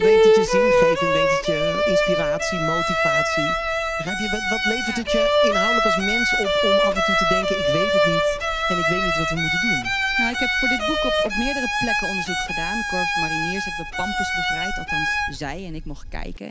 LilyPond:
\new Staff \with { instrumentName = "violin" } { \time 4/4 \tempo 4 = 125 a'4 b'4 cis''4 d''4~ | d''4 e''2.~ | e''8 fis''2 d''4 e''8~ | e''8 fis''4 d''4 e''4 d''8~ |
d''4. e''2 fis''8~ | fis''8 g''4 fis''4 dis''4 gis''8~ | gis''4. fis''8 gis''2~ | gis''4 fis''2 gis''4 | }